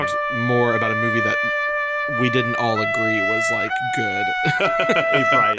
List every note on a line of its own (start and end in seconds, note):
0.01 2.75 D5
2.75 3.67 E5
3.69 4.61 F#5
4.62 5.53 E5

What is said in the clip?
talked more about a movie that we didn't all agree was like good, right.